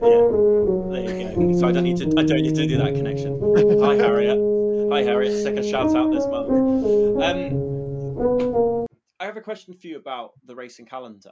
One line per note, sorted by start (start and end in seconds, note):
0.01 0.31 A#3
0.31 0.65 G#3
0.65 1.33 F#3
1.36 2.03 F3
2.03 2.71 D#3
2.73 3.40 C#3
3.40 5.79 G#3
5.80 6.13 D#4
6.13 6.47 C#4
6.48 6.82 C4
6.82 7.14 G#3
7.14 7.48 C#4
7.48 8.16 C#3
8.18 8.53 B3
8.53 8.86 A#3